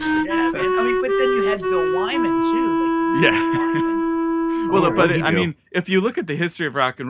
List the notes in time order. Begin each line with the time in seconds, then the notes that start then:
0.00 D#4
0.27 E4
0.55 F#4
1.04 G4
1.59 F#4
2.09 E4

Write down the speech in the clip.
Yeah, man. I mean, but then you had Bill Wyman too. Like, didn't you Yeah. Wyman? Well, Oh, but what'd I mean, if you look at the history of rock and